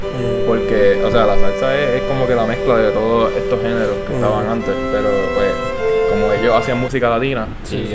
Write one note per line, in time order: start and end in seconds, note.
0.00 4.62 G3
0.00 5.78 G4
0.00 4.60 B4
0.00 4.59 D5
4.59 5.20 C4
4.59 6.88 C5
4.59 5.75 E5
5.21 5.77 B3
5.76 6.88 A3
5.76 6.88 A4
5.76 6.88 F5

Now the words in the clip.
Eh, Porque, o sea, la salsa es, es como que la mezcla de todos estos géneros que Ujú. estaban antes, pero pues como ellos hacían música latina Sí, y sí.